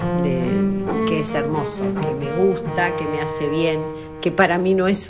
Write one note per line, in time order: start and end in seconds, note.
0.00 0.44 F3
0.44 0.88 G3
0.91 1.28 A3
1.28 1.50 A#3
1.55 1.76 G#3
1.76 1.98 G3
1.99 2.21 D#3
2.21 2.65 A#3
2.65 4.97 D#3